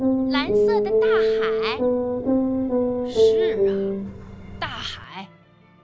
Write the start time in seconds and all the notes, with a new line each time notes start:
0.00 C4
0.47 G#3
0.88 A3
1.78 B3
2.25 C4
2.69 B3
3.14 A3
3.56 G3